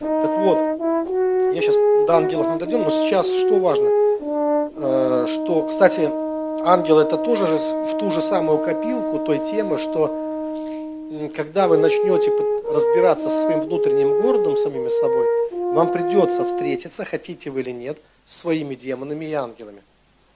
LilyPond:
\new Staff \with { instrumentName = "horn" } { \time 4/4 \tempo 4 = 114 dis'4. e'8 fis'4 gis'4 | fis'8 e'8 dis'4 fis'4 gis'4 | d'4 dis'2.~ | dis'1~ |
dis'1~ | dis'2 gis'2 | ais'4 dis'4 gis'2 | ais'4. f'2~ f'8 | }